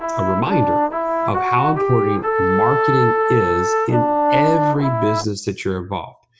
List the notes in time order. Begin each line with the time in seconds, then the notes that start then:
0.00 E4
0.49 D4
0.91 E4
1.33 F#4
1.75 G4
2.23 A4
3.90 D4
4.81 E4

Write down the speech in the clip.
a reminder of how important marketing is in every business that you're involved.